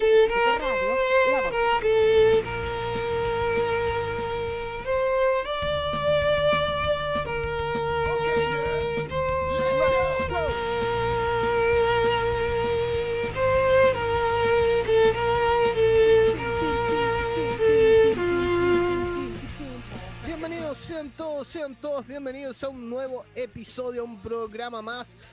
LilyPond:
\new Staff \with { instrumentName = "violin" } { \time 4/4 \tempo 4 = 99 a'8 ais'8 c''4. ais'8 a'4 | ais'1 | c''4 d''2. | ais'2. c''4~ |
c''4 ais'2.~ | ais'2 c''4 ais'4~ | ais'8 a'8 ais'4 a'4 ais'4~ | ais'4 a'4 f'2 | }